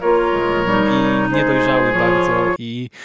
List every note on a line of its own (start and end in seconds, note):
0.00 0.31 A#3
0.00 0.66 F4
0.00 1.28 A#4
0.00 1.28 C#5
0.31 0.63 G#3
0.65 1.29 G3
0.65 1.92 D#4
1.30 1.93 G#3
1.30 2.56 G#4
1.30 1.92 C5
1.92 2.56 F3
1.92 2.55 F4
1.92 2.56 C#5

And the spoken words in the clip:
mm, i niedojrzały bardzo i